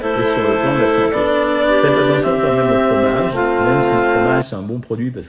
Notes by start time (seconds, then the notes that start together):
0.00 A3 E4 A4 C5
1.11 B3 D4 D5
1.68 G4
2.22 C4 E5
3.32 A3 F4 F5